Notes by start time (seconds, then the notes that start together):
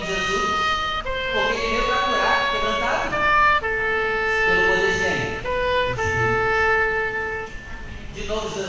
0.00 D#5
1.05 C5
1.55 C#5
3.11 D5
3.61 A4
5.44 B4
5.97 A4